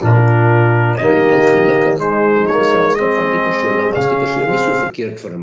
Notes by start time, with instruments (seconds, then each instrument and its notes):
0.00 tuba A#2, trombone D4, horn F4, trumpet A#4
0.97 tuba D#3, trombone A#3, horn G4, trumpet D#5
1.97 tuba G#3, trombone G#3, horn D#4, trumpet C5
2.46 trombone A#3, trumpet C#5
2.94 trombone C4, horn G#4, trumpet D#5
3.94 tuba C#3, trombone C#4, trumpet F5
4.46 trombone C4